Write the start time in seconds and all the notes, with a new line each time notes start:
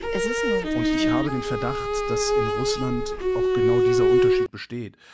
0.02 A#4
0.63 D#4
1.26 G#4
3.20 F#4